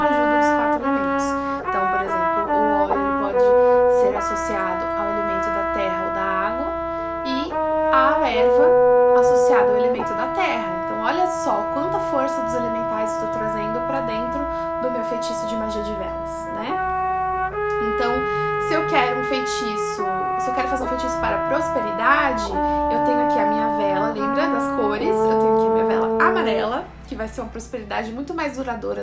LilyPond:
\new Staff \with { instrumentName = "trombone" } { \time 4/4 \tempo 4 = 72 d'4 cis'4 fis'8 e'8 d'8 cis'8 | b4 e'2.~ | e'4 dis'4 b2 | e'1~ |
e'1 | fis'4 gis'2. | fis'4 e'2 d'4~ | d'4 cis'4 a2 | }